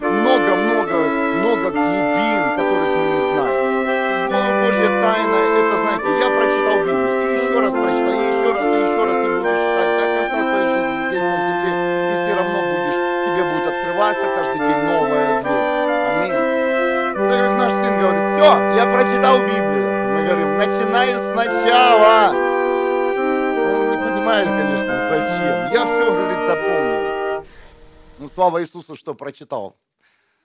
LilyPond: <<
  \new Staff \with { instrumentName = "trumpet" } { \time 4/4 \tempo 4 = 70 d''4 e''4 f''4 g''4 | e''4 d''4 c''4 d''4 | e''4 f''2 g''4~ | g''4 a''2.~ |
a''2 g''8 f''8 e''4 | d''1~ | d''4 f''4 g''2~ | g''4 f''4. dis''4. | }
  \new Staff \with { instrumentName = "clarinet" } { \time 4/4 a'2. g'4~ | g'8 c''8 b'4 a'4 g'4~ | g'4 f'8 g'8 a'4 d''4 | c''1~ |
c''4 f''8 e''8 d''4 c''4 | b'1~ | b'4 c''4 g'2 | c''2 ais'2 | }
  \new Staff \with { instrumentName = "saxophone" } { \time 4/4 f'4 e'4 d'2 | c'8 g'4 f'8 e'4 d'4 | c'8 b16 c'4~ c'16 f'2 | e'4 f'2.~ |
f'8 g'8 a'4 d'4 e'8 f'8 | g'1~ | g'4 f'2 dis'4~ | dis'2 d'4 g'4 | }
  \new Staff \with { instrumentName = "bassoon" } { \time 4/4 d'4 cis'4 d'4 b4 | c'4 g4 a4 b4 | c'4 a4 d'8 c'8 ais4 | c'4 f2 f'4~ |
f'8 e'8 d'8 c'8 b4 c'4 | g1~ | g4 a4 b4 c'8 ais8 | gis8 g8 gis8 f8 ais4 dis4 | }
>>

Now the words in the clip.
много-много много глубин, которых мы не знаем. Божья тайна, это, знаете, я прочитал Библию, и еще раз прочитал, и еще раз, и еще раз, и будешь читать до конца своей жизни здесь на земле, и все равно будешь, тебе будет открываться каждый день новая дверь. Аминь. Это как наш сын говорит, все, я прочитал Библию. Мы говорим, начинай сначала. Он не понимает, конечно, зачем. Я все, говорит, запомнил. Слава Иисусу, что прочитал.